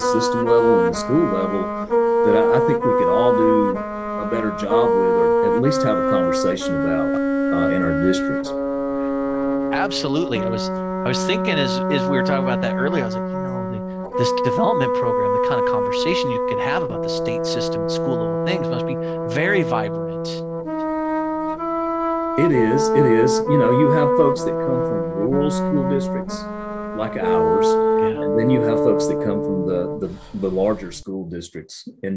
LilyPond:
\new Staff \with { instrumentName = "bassoon" } { \time 4/4 \tempo 4 = 64 b8 ais8 gis4 ais4 b4 | gis4 ais4 c'4 cis'4~ | cis'4 cis2 fis4~ | fis2. b4~ |
b2 e2~ | e2 dis'4 e'4 | a4 b4 e4 fis4 | gis4 a4 d2 | }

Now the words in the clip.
system level and the school level that I, I think we could all do a better job with or at least have a conversation about uh, in our districts. Absolutely. I was I was thinking as as we were talking about that earlier, I was like, you know, the, this development program, the kind of conversation you could have about the state system, school level things must be very vibrant. It is. It is. You know, you have folks that come from rural school districts like ours, yeah. and then you have folks that come from the the, the larger school districts in